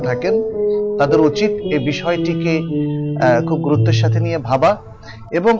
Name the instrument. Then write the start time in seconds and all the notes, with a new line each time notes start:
tuba
0.00 B3
0.25 A3
0.52 G#3
1.06 A3
1.31 G#3
1.62 F#3
2.14 E3
2.67 D3
3.19 E3
3.74 A2